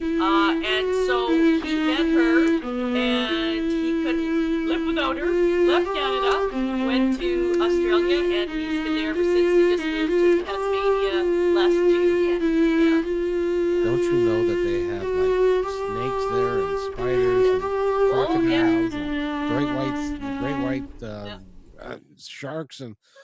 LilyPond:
\new Staff \with { instrumentName = "viola" } { \time 4/4 \tempo 4 = 92 e'4 fis'4 e'8 dis'8 e'4 | b4 e'2. | f'4 g'4 c'4 f'4~ | f'4 dis'4 f'4 dis'8 f'8 |
g'4 f'2 e'4 | f'2. fis'4 | g'2 fis'4 g'4 | e'4 d'2 cis'4 | }